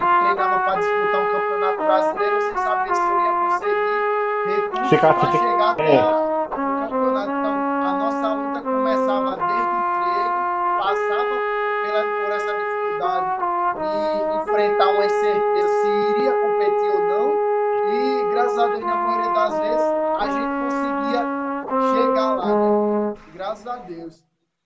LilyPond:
\new Staff \with { instrumentName = "trombone" } { \time 4/4 \tempo 4 = 83 f'8 fis'8 gis'4. dis'8 gis'8 fis'8 | f'4 gis'4. fis'8 f'4 | dis'4 cis'8 c'8 cis'2 | c'4 f'2 gis'4~ |
gis'2 fis'8 f'8 dis'4 | gis'1~ | gis'2 f'4 dis'4 | cis'2 c'4 gis4 | }